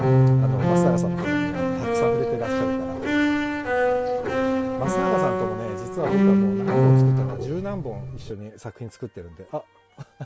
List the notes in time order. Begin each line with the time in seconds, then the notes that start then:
0.00 C3
0.61 F3
1.24 D4
1.53 C4
1.82 A#3
2.42 C4
3.05 D4
3.64 B3
4.28 C4
4.84 F#3
6.09 G3
6.70 C3